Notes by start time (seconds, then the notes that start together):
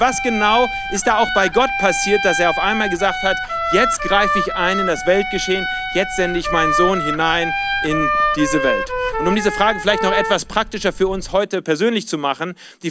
0.00 G5
1.01 F#5
1.52 G5
2.98 F#5
3.48 E5
3.98 D5
4.47 E5
4.93 F#5
6.43 D5
6.91 E5
7.18 F#5
7.39 G5
7.90 D5
8.37 C5
8.88 B4
9.12 A4
9.36 G#4
9.89 A4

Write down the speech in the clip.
Was genau ist da auch bei Gott passiert, dass er auf einmal gesagt hat, jetzt greife ich ein in das Weltgeschehen, jetzt sende ich meinen Sohn hinein in diese Welt. Und um diese Frage vielleicht noch etwas praktischer für uns heute persönlich zu machen, die